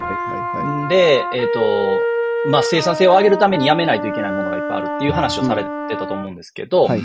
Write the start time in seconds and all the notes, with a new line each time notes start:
0.00 F4
1.38 A#4
2.77 D#4
3.50 D4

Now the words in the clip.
はいはいはい。んで、えっ、と、まあ、生産性を上げるためにやめないといけないものがいっぱいあるっていう話をされてたと思うんですけど、